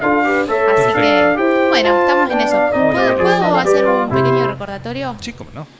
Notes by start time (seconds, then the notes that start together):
0.00 D4 F4 A4 F5
0.24 G4 B4
0.47 A3 A4 C#5 E5
0.93 D4 D5 F5
1.34 E4 G4 C5 G5
1.83 F4 A5
2.26 B3 D4 D5 G5
2.50 F5
2.71 C4 D#4 D#5
2.96 G4 C5
3.18 F3 G#4 D5
3.40 D4 B4 D#5
3.50 A4 F5
3.63 G3 G4 B4 D5
3.85 F4
4.09 C3 E4 G4 C5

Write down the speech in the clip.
no. Así Perfecto. que, bueno, estamos en eso. Muy bien, ¿Puedo, Vélez. ¿Puedo hacer un pequeño recordatorio? Sí, cómo no.